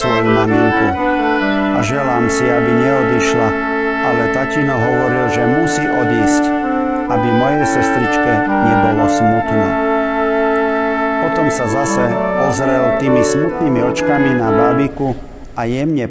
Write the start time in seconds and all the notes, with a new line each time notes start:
0.00 A3 A4 C5 E5
0.24 G4 B4
0.46 D4 F#4 A4 F#5
0.68 C#4 E4
0.93 B3 D4 B4
1.17 A3
1.39 G3 E5
1.87 A3 C#4 A4
4.76 D3 D4 F#5
6.16 D4
6.61 C4
7.05 B3 B4 G5
7.56 C#4 E4 A4
7.99 D4 F#5
8.45 G3 A#4 G5
8.94 D3 A4 F5
9.42 A3 C#4 E5
11.62 E4 C#5
11.86 G3
12.08 F#3 A3 D5
12.33 B3
12.55 C#3 C#4 E5
12.77 A3
13.03 D3 F#4 D5
13.24 C#5
13.48 E3 B3 B4
13.69 C#4 A4
13.94 D4 G#4 B4
14.40 A2 C#4 E4 A4